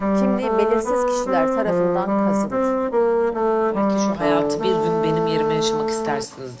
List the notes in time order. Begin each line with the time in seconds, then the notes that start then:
0.00 G3
0.41 A3
0.84 B3
1.25 C4
1.65 F3
2.05 G3
2.50 C4
2.91 A#3
3.33 A3
3.73 G3
4.19 D3
4.58 A3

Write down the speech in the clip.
kimliği belirsiz kişiler tarafından kazıldı. Belki şu hayatı bir gün benim yerime yaşamak istersiniz